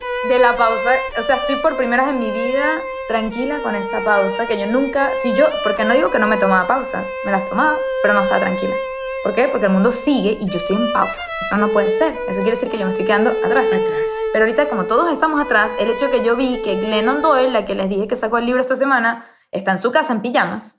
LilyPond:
\new Staff \with { instrumentName = "violin" } { \time 4/4 \tempo 4 = 109 b'4 c''4 d''4 c''4~ | c''2 ais'2~ | ais'4 c''4 d''8 c''8 b'4 | c''1~ |
c''2. d''4 | e''16 f''16 e''8 a'4 b'4 a'4~ | a'1 | b'2 a'2 | }